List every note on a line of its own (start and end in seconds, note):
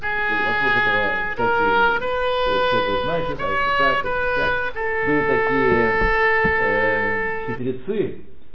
0.02 1.37 G#4
1.37 2.00 A#4
2.00 3.35 B4
3.38 4.04 C#5
4.04 4.71 B4
4.75 7.58 A4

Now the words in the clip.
вокруг этого всякие, что это значит, а если так, это всяк. Были такие э, хитрецы,